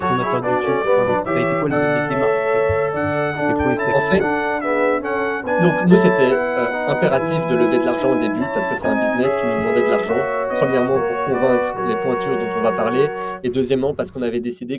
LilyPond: <<
  \new Staff \with { instrumentName = "trumpet" } { \time 4/4 \tempo 4 = 143 cis''4 d''2 e''4 | fis''4 e''2 fis''4~ | fis''8 g''8 a''4 fis''4 e''4 | fis''4 gis''4 a''4 fis''4~ |
fis''4 gis''2. | a''4 gis''4 e''2~ | e''4 dis''4 cis''4 d''4 | cis''1 | }
  \new Staff \with { instrumentName = "horn" } { \time 4/4 a'8 gis'8 fis'4 b'4 cis''4 | d''4 cis''2 d''4 | a'2. gis'4 | a'4 b'4 cis''4 b'4~ |
b'1 | cis''4 dis''4 cis''4 b'4 | cis''4. b'8 ais'8 cis''8 b'4 | ais'1 | }
  \new Staff \with { instrumentName = "trombone" } { \time 4/4 fis'8 e'8 d'8 cis'8 b8 d'8 g'4 | a'1 | d'4 e'4 d'4 b4 | cis'4 d'4 e'2 |
dis'4 e'2.~ | e'4 dis'4 gis'2 | fis'1~ | fis'1 | }
  \new Staff \with { instrumentName = "tuba" } { \time 4/4 fis4 b8 a8 g8 fis8 e4 | d4 a2 d4 | d'4 cis'4 d'2 | cis'4 b4 a4 b4~ |
b4 e4 e'4 dis'4 | cis'4 c'4 cis'4 gis4 | ais4 b4 fis16 ais8. b4 | fis1 | }
>>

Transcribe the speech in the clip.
fondateur de YouTube? Enfin, ça a été quoi les démarches en fait? Les premiers steps? En fait, donc nous, c'était impératif de lever de l'argent au début parce que c'est un business qui nous demandait de l'argent. Premièrement, pour convaincre les pointures dont on va parler, et deuxièmement, parce qu'on avait décidé